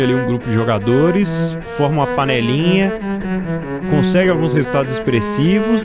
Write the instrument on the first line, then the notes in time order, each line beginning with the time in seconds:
cello
0.00 B3
0.43 A#3
0.81 B3
1.22 E3
1.62 A#3
2.00 B3
2.22 A3
2.38 G#3
2.61 E3
2.83 A3
3.00 G3
3.23 F#3
3.44 E3
3.62 C#3
3.81 F#3
4.24 B2
4.63 B3
4.85 A3
5.05 G#3
5.45 A3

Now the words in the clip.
ali um grupo de jogadores, forma uma panelinha, consegue alguns resultados expressivos,